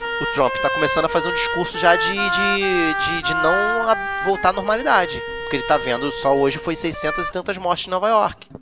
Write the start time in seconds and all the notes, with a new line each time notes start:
0.00 A#4
0.45 C5
1.06 A#4
1.73 A4
2.15 F4
2.60 G4
3.22 F4
3.89 G4
4.33 G#4
4.52 A#4
6.92 D5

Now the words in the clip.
o Trump tá começando a fazer um discurso já de, de, de, de não voltar à normalidade. Porque ele tá vendo, só hoje foi 600 e tantas mortes em Nova York.